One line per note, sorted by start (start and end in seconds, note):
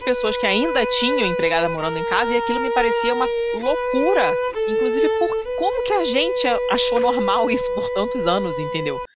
0.00 1.77 B4
1.77 3.59 A#4
3.62 4.53 B4
4.54 5.44 A4
5.44 9.05 B4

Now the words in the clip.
pessoas que ainda tinham empregada morando em casa e aquilo me parecia uma loucura. Inclusive, por como que a gente achou normal isso por tantos anos, entendeu?